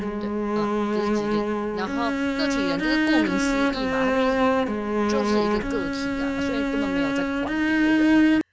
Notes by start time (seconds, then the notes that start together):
0.00 G#3
1.86 C#4
2.79 D#4
3.26 C#4
3.73 C4
4.67 G#3
5.61 C#4
7.47 D#4